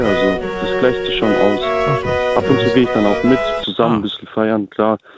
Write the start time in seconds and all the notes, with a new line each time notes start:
0.00 B3 F#4 B4 D#5
0.39 F#3 A#4 C#5
1.21 B3 B4 D#5
1.60 A#3 C#5 E5
2.02 B3 B4 D#5
2.40 F#3 A#4 C#5
2.83 B3 B4 D#5
3.06 A#3
3.22 G#3 G#4 E5